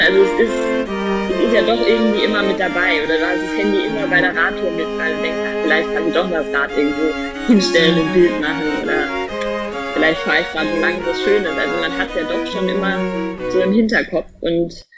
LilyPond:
<<
  \new Staff \with { instrumentName = "violin" } { \time 4/4 \tempo 4 = 139 ais'4 c''4 dis''2 | d''4 dis''4 f''4 g''4~ | g''2 dis''2~ | dis''2.~ dis''8 f''8~ |
f''4 fis''8 gis''2 fis''8~ | fis''8 f''4 dis''4 f''4 fis''8~ | fis''8 gis''4 fis''4 f''4 fis''8 | dis''4 cis''2 b'4 | }
  \new Staff \with { instrumentName = "violin" } { \time 4/4 f'2 ais'4 c''4 | ais'4. a'8 ais'2~ | ais'2 gis'2~ | gis'1~ |
gis'4. cis''4. c''8 ais'8~ | ais'8 gis'8 ais'8 c''4 cis''4.~ | cis''8 c''4 ais'8 c''8 cis''4. | b'2 ais'4 fis'4 | }
  \new Staff \with { instrumentName = "viola" } { \time 4/4 d'4 c'4 g'4 f'4~ | f'4 dis'4 d'4 dis'4~ | dis'4 cis'4 c'2~ | c'2.~ c'8 cis'8~ |
cis'4 dis'8 f'4 dis'4 cis'8 | dis'8 f'8 fis'8 gis'2 ais'8~ | ais'8 dis'8 f'8 fis'4 gis'4 cis'8 | dis'8 e'8 fis'8 cis'8 fis'8 e'8 dis'4 | }
  \new Staff \with { instrumentName = "cello" } { \time 4/4 ais4 a4 g4 a4 | ais4 c'4 ais4 dis'4~ | dis'4 dis4 gis2~ | gis2.~ gis8 cis'8~ |
cis'2 f8 fis8 gis8 ais8 | c'8 cis'4 gis4 cis'8 c'8 ais8~ | ais8 gis4 dis'4 cis'8 b8 ais8 | b4 fis2 b,4 | }
>>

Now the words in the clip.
Also es ist, es ist ja doch irgendwie immer mit dabei oder du hast das Handy immer bei der Radtour mit, weil du denkst, ach, vielleicht kannst du doch mal das Rad irgendwo hinstellen, ein Bild machen oder vielleicht fahre ich gerade wo lang was Schönes. Also man hat ja doch schon immer so im Hinterkopf und